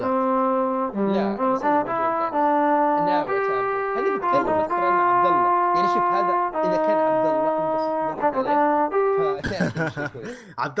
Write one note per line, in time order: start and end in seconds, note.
0.00 0.93 C4
0.93 1.36 G3
1.36 1.60 C4
1.62 1.85 D4
1.86 2.32 E4
2.32 3.26 D4
3.27 4.21 G4
4.21 4.44 F4
4.46 4.69 D#4
4.69 6.52 F4
6.52 8.16 D#4
8.21 8.32 D4
8.33 8.44 C4
8.46 8.91 D4
8.91 9.37 G4